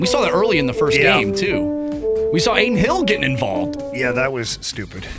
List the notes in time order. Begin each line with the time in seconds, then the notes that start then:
0.00 B3
0.74 A3
0.98 G3
1.50 D4
2.00 A3
2.52 B3
2.98 C#4
3.52 D4
3.75 C#4
4.01 B3